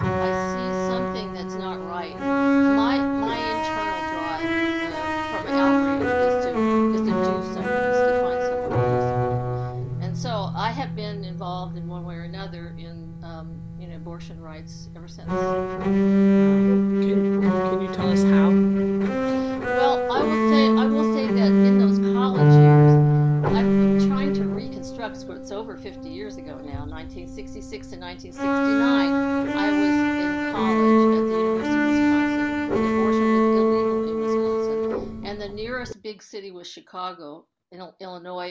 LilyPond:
\new Staff \with { instrumentName = "double bass" } { \time 4/4 \tempo 4 = 55 fis2 cis'4 dis'4 | e'8 dis'8 cis'8 b8 a8 fis8 b4 | b,4 e2.~ | e2 fis8 g4. |
fis8 g4 c'8 b8 a4 g8~ | g8 d4 g4 c'4.~ | c'2 cis'4 d'4 | a4 d'4 a2 | }